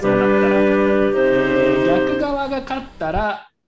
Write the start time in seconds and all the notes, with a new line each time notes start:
0.00 G3 D4 G4 B4
1.12 C3 D#4 C5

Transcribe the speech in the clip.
そうなったら。えー逆側が勝ったら、